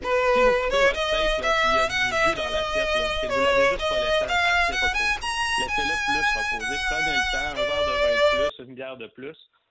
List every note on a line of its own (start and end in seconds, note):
0.03 0.70 B4
0.70 0.93 C#5
0.94 1.41 D#5
1.43 1.89 E5
1.89 2.11 F#5
2.11 2.35 E5
2.35 3.29 D#5
3.29 3.76 C#5
3.79 4.26 D#5
4.28 4.72 F5
4.72 4.93 F#5
4.93 5.17 G#5
5.21 5.67 A#5
5.67 6.59 G#5
6.59 7.54 F#5
7.56 8.50 D5